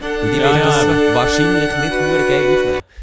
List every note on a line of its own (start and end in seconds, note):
0.00 2.80 D4
0.00 1.88 D4
0.00 1.89 A4
0.00 2.80 F#5
1.89 2.80 F#4
1.89 2.80 B4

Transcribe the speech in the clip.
Und die Ja, wird ja, das eben. wahrscheinlich nicht hure geil aufnehmen.